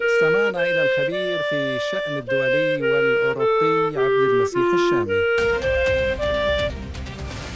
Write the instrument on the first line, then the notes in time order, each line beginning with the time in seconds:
clarinet
0.00 A#4
0.55 C5
1.11 D5
2.27 C5
2.80 A#4
3.36 A4
3.95 G4
4.51 F4
5.06 A#4
5.60 C5
6.18 D5